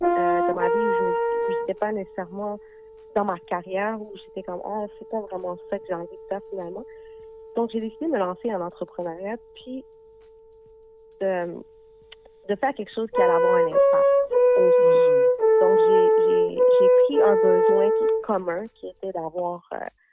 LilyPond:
\new Staff \with { instrumentName = "horn" } { \time 4/4 \tempo 4 = 105 f'4 ais'2 a'4~ | a'1~ | a'1~ | a'1~ |
a'1~ | a'2. b'4 | cis''4 b'2 a'4~ | a'4 b'4 a'2 | }